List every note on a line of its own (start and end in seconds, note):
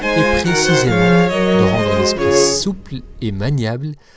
0.00 0.45 G#3
0.00 0.22 D#4
0.00 0.44 C5
0.00 0.44 G#5
0.22 0.43 F4
0.44 0.88 D#3
0.44 0.87 F#4
0.44 0.65 A#4
0.44 0.86 F#5
0.65 0.87 C5
0.86 1.31 F3
0.86 1.31 G#4
0.86 1.76 C#5
0.86 1.29 F5
1.29 1.74 F#3
1.29 1.75 A#4
1.29 2.15 D#5
1.75 2.15 G#3
1.75 1.95 G#4
1.75 2.18 C5
1.95 2.16 F#4
2.15 2.59 C#3
2.15 2.59 F4
2.15 2.62 G#4
2.15 2.60 C#5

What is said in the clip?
est précisément de rendre l'esprit souple et maniable,